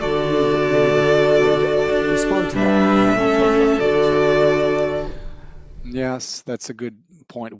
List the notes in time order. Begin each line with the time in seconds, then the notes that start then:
0.00 D3 F#4 A4 D5
1.89 D4
2.54 G3 D4 B4 E5
3.14 A3 C#4 A4
3.79 D3 F#4 D5